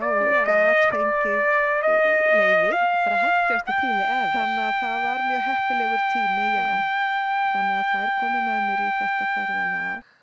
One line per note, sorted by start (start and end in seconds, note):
0.00 0.45 D5
0.45 0.90 D#5
0.91 1.82 D5
1.82 2.71 D#5
2.71 3.62 F5
3.66 10.02 G5